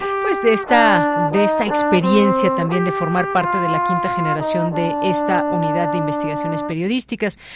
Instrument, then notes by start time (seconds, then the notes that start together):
trombone
0.00 G4
0.67 D4
1.32 D#4
1.69 D4
2.01 C4
2.71 G4
3.39 F4
4.39 D#4
4.72 D4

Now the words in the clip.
pues de esta de esta experiencia también de formar parte de la quinta generación de esta Unidad de Investigaciones Periodísticas.